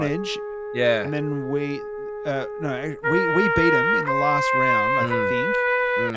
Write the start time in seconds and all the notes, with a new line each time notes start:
0.00 G#4
3.02 A#4
4.06 C5
5.09 B4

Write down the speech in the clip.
percentage, Yeah. and then we, uh, no, we we beat them in the last round, I Mm. think, Mm.